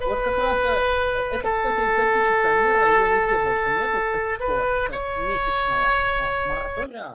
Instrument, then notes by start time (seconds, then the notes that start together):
oboe
0.00 B4
1.44 A4
4.39 B4
4.91 C#5